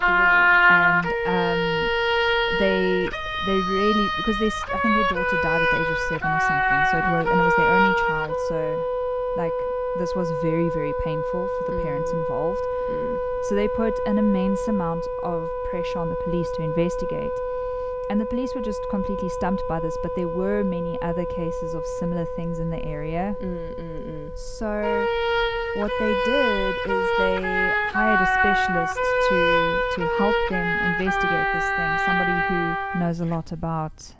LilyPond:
\new Staff \with { instrumentName = "oboe" } { \time 4/4 \tempo 4 = 58 f'4 ais'2 dis''4~ | dis''8 cis''8 b'4 fis'4 ais'4 | b'1~ | b'1~ |
b'1~ | b'1 | ais'4 b'4 ais'8 gis'8 fis'4 | b'4 ais'8 gis'8 g'2 | }